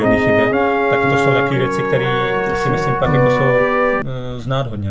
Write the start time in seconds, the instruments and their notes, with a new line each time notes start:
0.00 tuba C4, trombone D#4, horn G#4, trumpet D#5
0.50 trombone C#4, tuba C#4, trumpet F5
1.03 tuba C#3
1.51 tuba F#3, horn A#4, trumpet C#5
2.03 trombone F#4
3.03 tuba B3, horn B4, trumpet D5
3.55 trombone G4